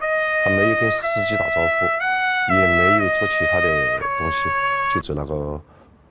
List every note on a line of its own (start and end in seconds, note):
0.00 1.00 D#5
1.02 2.00 E5
2.00 2.49 F#5
2.49 2.99 E5
2.99 3.99 D#5
4.00 5.00 C#5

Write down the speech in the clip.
他没有跟司机打招呼，也没有做其他的东西，就走那个